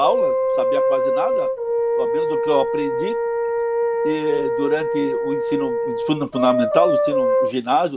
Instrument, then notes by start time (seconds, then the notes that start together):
horn
0.00 C5
1.57 A#4
6.32 D#5
6.71 D5
7.11 C5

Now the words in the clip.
aula, sabia quase nada, ao menos o que eu aprendi, e durante o ensino, fundamental, o ensino o ginásio